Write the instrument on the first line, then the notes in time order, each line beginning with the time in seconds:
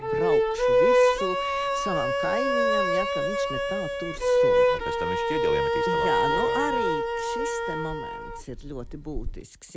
violin
0.00 A4
0.58 B4
1.17 C#5
4.20 B4
4.79 A#4